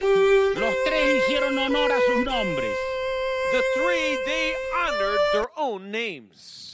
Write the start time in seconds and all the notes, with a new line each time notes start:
0.01 G4
0.56 C5
1.68 B4
2.29 C5
4.86 D5